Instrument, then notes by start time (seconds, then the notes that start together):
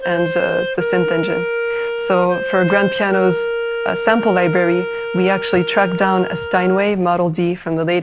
clarinet
0.00 C5
0.77 A#4
2.28 C5
3.08 A#4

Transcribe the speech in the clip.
and uh, the synth engine. So for grand pianos, uh, sample library, we actually tracked down a Steinway Model D from the late